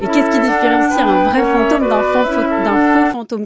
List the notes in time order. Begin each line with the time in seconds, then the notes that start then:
0.00 C#4 E4 A4 E5
0.46 D4 F#5
0.89 B3 B4 G5
1.33 A#3 C#4 C#5 F#5
1.57 E5
1.78 B3 F#4 B4 D5
2.23 C#4 E4 E5
2.50 A4
2.68 D4 F#5